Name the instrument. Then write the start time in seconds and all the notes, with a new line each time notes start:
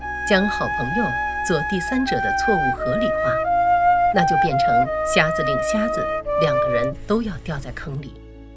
flute
0.00 G#5
2.05 G5
2.77 D#5
3.44 F5
4.14 G5
4.49 F5
4.84 D#5
6.24 D5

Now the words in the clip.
将好朋友做第三者的错误合理化，那就变成瞎子领瞎子，两个人都要掉在坑里。